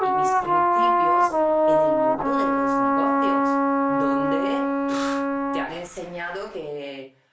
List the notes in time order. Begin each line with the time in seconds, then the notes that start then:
0.00 F#4
0.44 F4
1.30 D#4
2.21 C#4